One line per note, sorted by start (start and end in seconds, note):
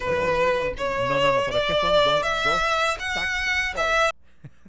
0.00 0.73 B4
0.77 1.51 C#5
1.51 2.22 D5
2.22 2.97 E5
2.99 3.74 F#5
3.76 4.11 E5